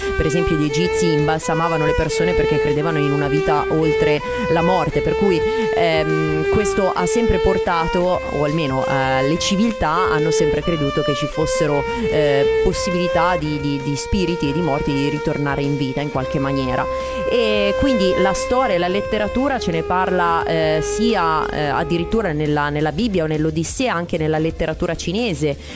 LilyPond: \new Staff \with { instrumentName = "violin" } { \time 4/4 \tempo 4 = 86 g'4 a'4 b'4 a'4 | g'4. a'8 b'4 a'4~ | a'8 g'4. a'4 ais'8 c''8~ | c''2~ c''16 a'4 d''8.~ |
d''16 c''8 ais'8 a'4 c''4 ais'8.~ | ais'2.~ ais'16 c''8.~ | c''1 | gis'1 | }